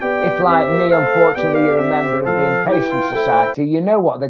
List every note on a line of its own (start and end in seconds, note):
0.00 0.45 B3
0.00 0.90 G4
0.00 0.45 D5
0.00 0.44 G5
0.46 0.68 C4
0.46 1.34 C5
0.46 0.90 E5
0.69 0.90 A#3
0.90 1.34 A3
0.90 1.36 A4
0.90 1.35 F5
1.34 1.77 B3
1.34 2.24 G4
1.34 2.00 D5
1.34 1.54 G5
1.54 1.77 F5
1.77 2.21 C4
1.77 2.21 E5
2.00 2.67 C5
2.24 2.67 F3
2.24 2.66 A4
2.24 2.70 F5
2.66 3.11 E4
2.66 2.89 G4
2.66 3.13 B4
2.66 3.55 G5
2.90 3.12 F4
3.11 3.55 A3
3.11 3.55 E4
3.11 3.55 C5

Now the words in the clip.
if, like me, unfortunately, you're a member of the Impatient Society, you know what they're